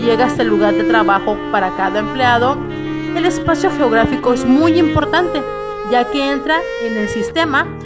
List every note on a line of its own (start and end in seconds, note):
0.00 0.37 D4
0.37 1.14 E4
1.14 2.68 D4
2.70 3.45 D#4
3.45 4.22 D4
4.22 4.60 C4
4.63 5.01 D#4
5.01 6.53 G#4
6.53 7.30 A#4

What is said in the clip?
llega hasta el lugar de trabajo para cada empleado. El espacio geográfico es muy importante, ya que entra en el sistema